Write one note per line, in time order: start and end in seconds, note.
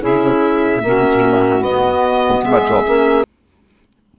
0.00 0.81 C#4
0.00 0.81 E4
0.00 0.81 G#4
0.00 1.62 E5
0.83 1.60 A#3
0.83 1.64 C#4
0.83 2.46 F#4
1.60 2.41 B3
1.60 2.86 B3
1.60 2.44 D#5
2.43 2.84 G#3
2.43 3.24 G#4
2.43 3.24 E5
2.86 3.24 A#3
2.86 3.24 C#4